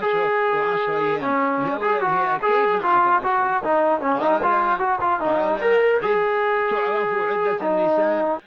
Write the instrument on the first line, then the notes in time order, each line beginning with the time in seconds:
trombone
0.01 G#4
1.20 C#4
1.81 G#4
2.01 F#4
2.41 G#4
2.82 F4
3.23 F#4
3.63 D#4
4.00 C#4
4.20 D#4
4.42 F4
4.79 F#4
5.01 F4
5.20 D#4
5.60 A#4
6.02 G#4
7.60 D#4